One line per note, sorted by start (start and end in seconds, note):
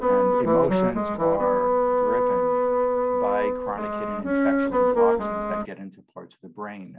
0.00 0.44 B3
0.44 0.68 E3
0.68 0.92 F#3
0.94 1.17 G#3
1.17 1.37 E3
1.37 3.73 B3
3.76 4.23 G#3
4.23 4.70 C#4
4.70 4.94 B3
4.94 5.18 A#3
5.18 5.65 G#3